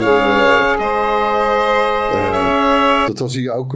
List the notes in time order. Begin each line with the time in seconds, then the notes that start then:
0.00 C#3 G#4 C#5 F5
0.78 G#3 C5 D#5
2.31 C#4 C#5 E5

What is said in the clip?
eh, eh, dat was hier ook.